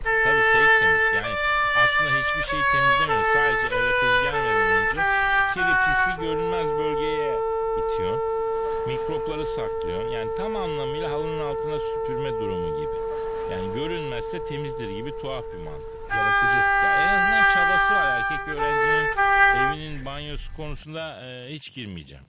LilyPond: \new Staff \with { instrumentName = "oboe" } { \time 4/4 \tempo 4 = 97 a'2 d''2 | cis''4 a'4 b'4 a'4 | g'4 fis'4 a'2~ | a'1~ |
a'1~ | a'1~ | a'2 g'2~ | g'2 a'4 g'4 | }